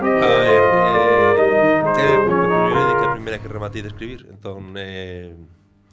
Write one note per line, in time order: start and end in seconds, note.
0.00 0.23 C4
0.00 0.46 G4
0.00 0.93 C5
0.00 0.92 D#5
0.24 0.46 A#3
0.46 0.69 A3
0.46 1.36 F4
0.69 0.92 F3
0.92 1.16 A#3
0.92 1.80 A#4
0.92 1.37 D5
1.16 1.37 G#3
1.36 1.59 G3
1.36 2.26 D#4
1.36 1.82 D#5
1.59 1.81 D#3
1.80 2.04 G#3
1.80 3.16 G#4
1.80 2.28 C5
2.06 2.26 G3
2.26 2.71 F3
2.26 2.49 C#4
2.26 2.73 C#5
2.49 2.71 D#4
2.72 3.18 C#3
2.72 3.18 F4
2.72 3.19 A#4